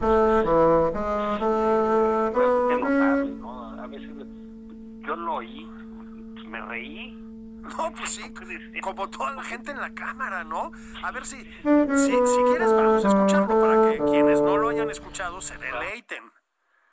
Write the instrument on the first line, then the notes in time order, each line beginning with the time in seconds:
bassoon
0.01 A3
0.43 E3
0.94 G#3
1.39 A3
2.33 B3
2.81 C#4
3.25 A3
11.63 D4
11.86 C#4
12.09 B3
12.58 A3
13.02 G3
13.46 A3
13.97 D3